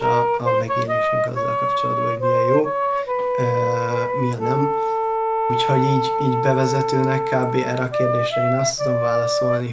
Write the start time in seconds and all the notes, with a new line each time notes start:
0.00 A#4
0.44 C5
0.66 C#5
0.86 D#5
1.33 C#5
2.19 C5
2.61 C#5
3.05 B4
4.37 A4
7.90 D5
8.30 E5
8.77 D5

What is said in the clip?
a, a megélésünk azzal kapcsolatban, hogy milyen jó mi a nem. Úgyhogy így, így bevezetőnek kb. erre a kérdésre én azt tudom válaszolni,